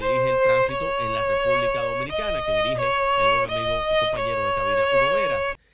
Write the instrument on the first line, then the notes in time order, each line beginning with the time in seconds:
violin
0.00 C5
0.69 C#5
2.09 D#5
2.77 C#5
3.48 D#5
4.15 C#5